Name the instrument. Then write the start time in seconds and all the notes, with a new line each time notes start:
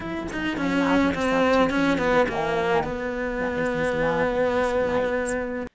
cello
0.00 E4
0.32 D#4
0.57 C#4
1.14 C4
1.70 C#4
1.98 B3
2.28 A#3
2.83 B3